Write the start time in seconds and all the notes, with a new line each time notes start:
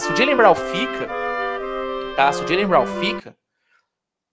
0.00 D4 F4 A4 D5
0.29 B4
0.51 C4 G4 C5 E5
1.07 B3 G#4 D5 F5
1.36 G4
1.57 C4 C5 D#5
1.86 D5
2.15 F3 G#4
2.68 G3 G4 B4
2.92 F4